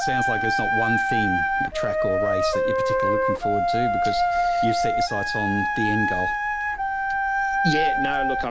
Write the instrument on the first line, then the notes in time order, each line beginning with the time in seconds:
flute
0.00 G5
1.72 D#5
2.52 C5
3.40 F5
5.06 G#5
6.76 G5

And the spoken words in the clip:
sounds like there's not one thing, a track or race that you're particularly looking forward to because you've set your sights on the end goal. Yeah, no. Look, I